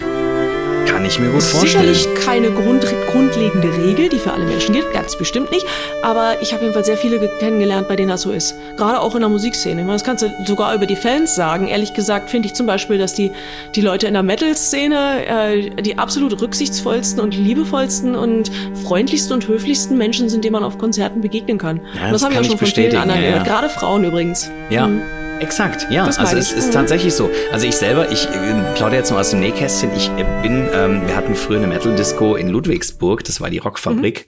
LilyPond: <<
  \new Staff \with { instrumentName = "violin" } { \time 4/4 \tempo 4 = 59 e''2 d''2 | cis''4 d''2. | fis''1~ | fis''2. g''4~ |
g''1~ | g''2 f''2 | g''2. fis''4~ | fis''4 e''2 d''4 | }
  \new Staff \with { instrumentName = "violin" } { \time 4/4 g'4 c''4. b'4. | a'1~ | a'1~ | a'2.~ a'16 ais'8.~ |
ais'1~ | ais'1~ | ais'2 a'2 | b'2 a'8 g'8 fis'4 | }
  \new Staff \with { instrumentName = "viola" } { \time 4/4 e'8 f'8 g'2~ g'8 fis'8 | e'4 d'2.~ | d'1~ | d'1~ |
d'1~ | d'1 | dis'2 e'4 d'4~ | d'2 cis'4 a4 | }
  \new Staff \with { instrumentName = "cello" } { \time 4/4 c8 d8 e8 f8 g4 e4 | a4 d2.~ | d1~ | d2.~ d16 g8.~ |
g1~ | g2 ais2 | dis4 d'4 cis'4 d'8 cis'8 | b8 a8 g4 a4 d4 | }
>>